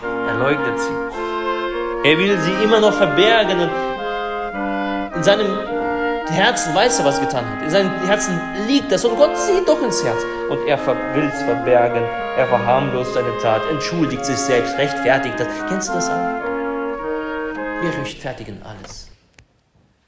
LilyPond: <<
  \new Staff \with { instrumentName = "flute" } { \time 4/4 \tempo 4 = 106 ais'2 c''4 cis''4 | dis''4 f''4 g''4 f''4~ | f''4 dis''4 f''4 g''8 f''8 | g''4 dis''2. |
f''4 cis''2 dis''4 | f''2 dis''2~ | dis''4 f''2 dis''4 | f''4 cis''2 c''4 | }
  \new Staff \with { instrumentName = "oboe" } { \time 4/4 f'2 c''4. ais'8 | gis'8 g'8 f'4 ais'8 c''4. | b'4 g'8 dis'8 ais'4. gis'8 | ais'4 gis'2. |
c''4 ais'2 gis'4~ | gis'4 cis''2 c''4~ | c''4 cis''4 gis'4. fis'8 | f'2 ais'4 gis'4 | }
  \new Staff \with { instrumentName = "clarinet" } { \time 4/4 cis'2 f'2 | dis'4 ais'8 gis'8 g'4 gis'4 | d'4 dis'8 gis'8 d'4 dis'4 | cis'4 c'2. |
f'2. dis'4 | cis'8 f'8 ais'2 gis'4~ | gis'2 cis'4 dis'4 | c'4 cis'4 dis'2 | }
  \new Staff \with { instrumentName = "bassoon" } { \time 4/4 ais,4 ais4 a4 ais4 | c'4 d'4 dis'8 c'8 gis4 | g4 c'4 ais4 dis'4 | dis4 gis2. |
a4 ais2 c'4 | cis'8 c'8 ais8 gis8 g4 gis4~ | gis4 cis'2 gis4 | a4 ais4 dis4 gis4 | }
>>